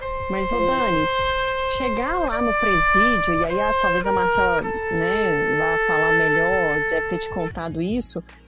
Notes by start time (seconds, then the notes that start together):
0.00 C5
2.31 D5
3.48 C5
4.04 A#4
4.63 A4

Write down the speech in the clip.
Mas, ô É. Dani, chegar lá no presídio, e aí a- talvez a Marcela, né, vá falar melhor, deve ter te contado isso,